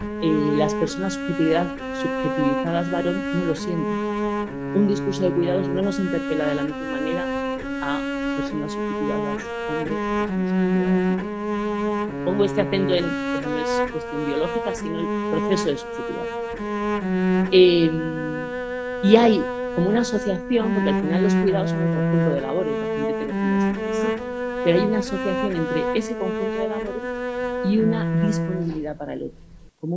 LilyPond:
\new Staff \with { instrumentName = "cello" } { \time 4/4 \tempo 4 = 67 gis4 cis'4 c'4 cis'4 | gis4 cis4. cis'4 c'8~ | c'8 cis'4 gis4 ais8 gis8 fis8~ | fis8 gis4 cis4 cis'8 b8 ais8~ |
ais8 gis4 ais4 gis8 fis8 b8~ | b2. g8 fis8 | e4 a4 g8 a8 b4 | c'8 b8 a4 b4 e4 | }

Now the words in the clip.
eh, las personas subjetivizadas varón no lo sienten. Un discurso de cuidados no nos interpela de la misma manera a personas subjetivadas hombres, personas subjetivadas mujeres. Pongo este acento en, o sea, no es cuestión biológica, sino el proceso de subjetivación. Em, y hay como una asociación, porque al final los cuidados son un conjunto de labores bastante heterogéneas entre sí, pero hay una asociación entre ese conjunto de labores y una disponibilidad para el otro, como